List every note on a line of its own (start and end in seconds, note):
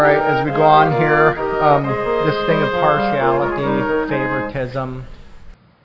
0.00 0.46 D#4
0.00 0.23 G4
0.00 0.45 A#4
0.00 0.46 G5
0.23 0.46 A#4
0.45 0.89 G#3
0.45 0.71 G#4
0.45 0.90 C5
0.45 1.35 F5
0.72 0.93 G4
0.89 1.34 A#3
0.89 1.36 F4
0.89 1.35 D5
1.35 1.81 D#3
1.35 1.81 G4
1.35 1.81 A#4
1.35 2.70 D#5
1.83 2.04 G#3
1.83 3.18 G#4
1.83 3.40 C5
2.04 2.26 A#3
2.26 2.47 G#3
2.47 2.69 G3
2.71 2.94 F3
2.71 3.16 F5
2.95 3.18 G3
3.16 3.41 A#3
3.16 3.61 F4
3.16 4.07 C#5
3.40 3.63 G#3
3.40 3.50 A#4
3.50 3.61 G#4
3.61 3.86 G3
3.61 4.51 D#4
3.61 4.06 A#4
3.87 4.08 D#3
4.08 4.53 G#3
4.08 4.53 G#4
4.08 4.54 C5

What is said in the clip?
right, as we go on here, um, this thing of partiality, favoritism.